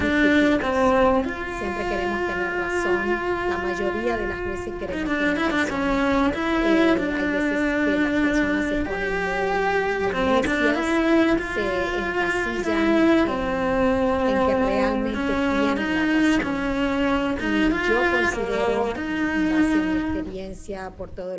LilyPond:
\new Staff \with { instrumentName = "cello" } { \time 4/4 \tempo 4 = 95 d'4 c'4 f'2~ | f'2.~ f'8. dis'16 | d'8 e'16 d'16 cis'4 e'4 d'4~ | d'2 g'2 |
c'8 d'8 e'4 f'2 | e'4 c'2. | cis'4 dis'4 cis'4. dis'8 | f'4 ais4 dis'2 | }